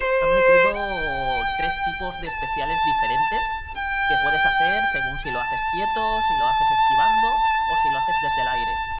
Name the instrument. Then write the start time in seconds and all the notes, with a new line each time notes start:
violin
0.00 C5
0.74 G5
2.25 A5
3.75 G5
5.24 A5